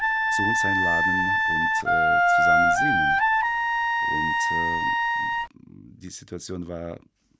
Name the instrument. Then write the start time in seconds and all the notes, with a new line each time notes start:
clarinet
0.00 A5
1.84 F5
2.75 G5
3.19 A5
3.41 A#5